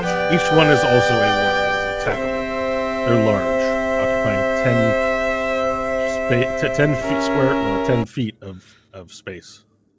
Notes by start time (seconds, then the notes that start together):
0.00 B3 G4 D5 G5
2.09 C4 C5 E5
7.00 C#4 A#4